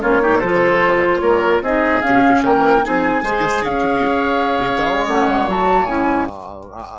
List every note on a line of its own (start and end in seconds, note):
0.00 0.42 A#3
0.00 0.20 C#4
0.00 0.21 F4
0.00 0.40 C#5
0.20 0.41 D#4
0.20 0.37 G4
0.37 1.20 F3
0.37 1.18 A4
0.37 1.20 C5
0.43 1.64 F4
1.20 1.61 A#3
1.20 1.62 A#4
1.20 1.61 C#5
1.61 2.02 C4
1.61 2.02 D#4
1.61 2.44 G#4
1.61 2.01 D#5
2.01 2.82 C#4
2.01 2.43 C#4
2.01 2.42 F5
2.44 2.86 A#3
2.44 2.84 A#4
2.44 2.84 G5
2.82 3.22 C4
2.82 3.22 D#4
2.82 3.23 G#4
2.82 3.64 G#5
3.22 3.63 G#3
3.22 5.07 G#4
3.22 3.63 C5
3.63 5.07 C#4
3.63 6.27 C#5
3.63 5.06 F5
5.07 5.27 A3
5.07 5.46 C#4
5.07 5.48 F#5
5.27 5.47 G#3
5.46 5.87 F#3
5.46 5.87 F#4
5.46 5.86 A5
5.86 6.28 C#4
5.86 6.27 E4
5.86 6.26 G#5